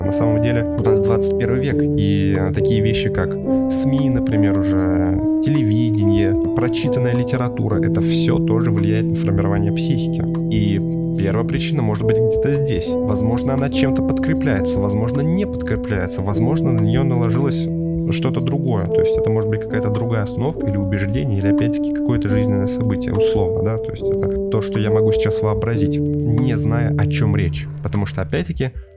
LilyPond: \new Staff \with { instrumentName = "tuba" } { \time 4/4 \tempo 4 = 70 d'4 g4 d4 g4 | c'4 d'4 dis'4 e'4 | b4 e2.~ | e2 a4 b4 |
c'4 b2 e4~ | e2 a4 b4 | cis'4 d'4 b4 a4 | g4 a4 d2 | }